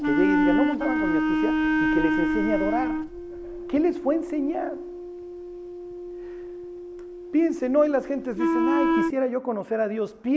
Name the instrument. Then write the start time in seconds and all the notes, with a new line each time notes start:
clarinet
0.00 D4
0.77 D#4
3.04 F4
8.36 E4